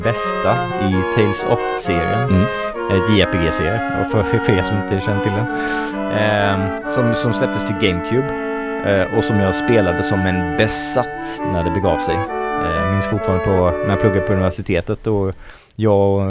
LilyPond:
<<
  \new Staff \with { instrumentName = "flute" } { \time 4/4 \tempo 4 = 132 dis''4 f''8 fis''8 gis''4 fis''4 | f''4 dis''4 cis''4 dis''4 | f''4 fis''2.~ | fis''4 e''2 d''4 |
e''1 | fis''1~ | fis''4 a''4 g''4 fis''4 | e''2 d''2 | }
  \new Staff \with { instrumentName = "oboe" } { \time 4/4 c''2 cis''4. c''8 | cis''4 c''4 ais'4 gis'4~ | gis'4 ais'2 b'4 | fis'4 b'4 a'8 g'8 fis'4 |
b'4 a'2.~ | a'1~ | a'2 b'8 cis''8 d''4~ | d''4 cis''4 a'2 | }
  \new Staff \with { instrumentName = "clarinet" } { \time 4/4 gis'4. fis'8 f'4 fis'4 | gis'2 f'4 dis'4 | cis'2. d'4~ | d'2 cis'4 d'4~ |
d'2 cis'2 | d'1~ | d'8 e'8 fis'8 e'8 d'8 e'8 fis'8 d'8 | b'4 a'8 g'8 fis'2 | }
  \new Staff \with { instrumentName = "bassoon" } { \time 4/4 gis8 fis8 f4 ais4 dis4 | f8 fis8 gis4 ais4 c'4 | cis'4 ais4 fis4 b4 | a4 g4 a4 d4 |
g4 a2. | d1~ | d4 d'8 cis'8 b4 a4 | g4 a4 d2 | }
>>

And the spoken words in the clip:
bästa, i Tales of-serien. Mm. Ett JRPG-serie, för, för er som inte känner till den. Eh, som, som släpptes till GameCube. Och som jag spelade som en besatt när det begav sig. Eh, minns fortfarande på när jag pluggade på universitetet och jag